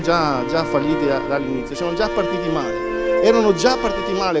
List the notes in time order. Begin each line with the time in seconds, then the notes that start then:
0.00 A#2 D4 F4 A#4
1.72 A#3 F4 A#4 D5
2.58 A3 C5
3.41 A#3 A#4 D5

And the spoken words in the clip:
già, già falliti dall'inizio, siamo già partiti male. Erano già partiti male